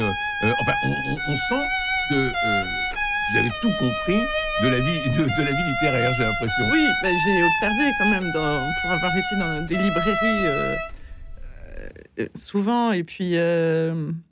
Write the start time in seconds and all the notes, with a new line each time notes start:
0.00 G#5
1.16 F#5
2.33 F5
2.63 F#5
2.95 G#5
3.49 D#5
5.27 F5
6.47 F#5
7.03 A5
7.61 G#5
8.21 F#5
9.72 E5